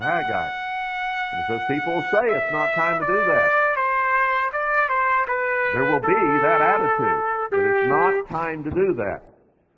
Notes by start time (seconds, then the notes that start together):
0.00 F#5
2.27 E5
3.01 D5
3.76 C5
4.52 D5
4.89 C5
5.27 B4
6.02 A4
7.51 G4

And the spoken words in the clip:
Haggai. And it says, people say it's not time to do that. There will be that attitude that it's not time to do that.